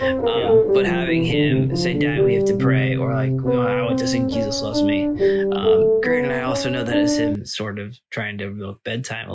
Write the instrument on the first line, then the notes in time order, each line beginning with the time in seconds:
tuba
0.00 C4
0.21 A#3
0.44 A3
0.67 G3
0.86 F3
1.06 E3
1.30 D3
1.48 C3
1.71 F3
1.92 D3
2.15 G3
2.58 C3
3.45 B3
3.88 C4
4.31 C#4
4.72 D4
5.18 G3
5.62 A3
6.03 B3
6.46 C#4
6.91 D4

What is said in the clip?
Um, Yeah. but having him say, dad, we have to pray or like, we want, I want to sing Jesus loves me. Um, granted, I also know that is him sort of trying to milk bedtime a